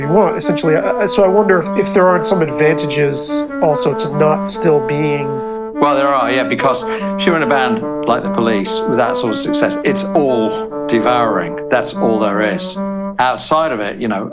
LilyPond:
\new Staff \with { instrumentName = "bassoon" } { \time 4/4 \tempo 4 = 146 a4 d'8 cis'8 b4 a4 | g4 a4 d2 | d'8 cis'8 b8 a8 g4 a4~ | a2 d'4 cis'4 |
b8 a8 g4 a4 d4 | g4 a4 b8 cis'8 d'4 | g4 a4 d2~ | d4 g4 fis4 g4 | }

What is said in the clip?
you want essentially so i wonder if, if there aren't some advantages also to not still being Well, there are, yeah, because if you're in a band like the Police with that sort of success, it's all devouring. That's all there is. Outside of it, you know,